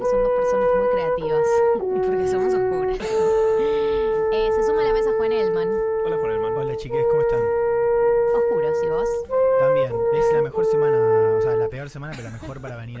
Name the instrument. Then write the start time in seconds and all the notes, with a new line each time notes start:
horn
0.00 B4
1.21 A#4
1.79 F#4
3.00 A4
6.89 A#4
9.29 C5
9.90 A#4
10.53 A4